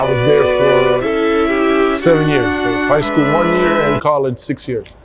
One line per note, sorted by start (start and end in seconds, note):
0.00 1.00 B3
0.00 1.01 F#4
0.00 1.01 B4
0.00 1.01 D5
1.01 2.00 C#4
1.01 2.01 E4
1.01 1.48 A4
1.01 2.01 E5
1.48 1.98 G4
2.00 3.00 D4
2.00 4.00 D4
2.00 3.00 F#4
2.00 3.00 F#5
3.00 4.00 G#3
3.00 4.00 B4
3.00 4.00 E5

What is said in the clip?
I was there for seven years. So high school one year and college six years.